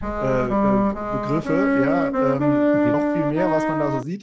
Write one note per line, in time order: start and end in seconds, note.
0.02 0.48 G#3
0.48 0.94 G3
0.94 1.41 G#3
1.44 2.12 C#4
2.12 2.36 C4
2.38 3.34 D4
3.34 4.03 D#4